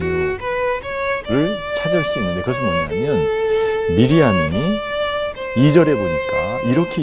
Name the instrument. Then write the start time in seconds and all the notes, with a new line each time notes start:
violin
0.00 F#4
0.40 B4
0.82 C#5
1.24 D5
2.47 C#5
2.89 A4
4.09 C#5
4.51 D5
5.35 C5